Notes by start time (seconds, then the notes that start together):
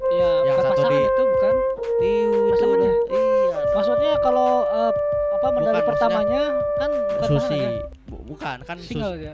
0.00 C5
1.77 A#4
3.09 C5
3.54 D5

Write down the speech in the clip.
ya Yang bukan satu pasangan di- itu bukan? Iya itu udah iya dong. maksudnya kalau uh, apa medali Bukan, pertamanya kan bukan ya Susi. Bu- bukan kan Single Sus- dia.